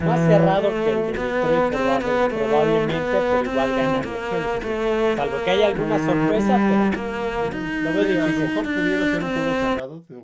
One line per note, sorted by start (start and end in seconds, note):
0.00 0.56 E3
0.56 1.14 A3
1.16 1.72 B3
1.72 2.01 C4
2.01 2.30 B3
2.30 2.88 A3
2.92 3.45 B3
3.45 4.03 C4
4.04 4.61 A#3
4.62 5.17 A3
5.17 5.75 A#3
5.77 6.35 D#3
6.35 6.92 G3
6.95 7.52 A#3
7.52 8.64 D#4
8.64 9.21 D4
9.21 9.78 C4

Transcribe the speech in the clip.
más cerrado que el de Detroit probable- probablemente, pero igual ganable. Sí, sí, sí. Salvo que haya alguna sorpresa, pero mm, lo veo Sí, a lo difícil. mejor pudiera ser un juego cerrado.